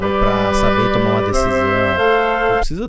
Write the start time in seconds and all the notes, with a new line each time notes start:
0.00 G3 G4 B4 D5
1.30 C4 C5 E5
1.97 A3 A4 F5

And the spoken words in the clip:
ou para saber tomar uma decisão. Então precisa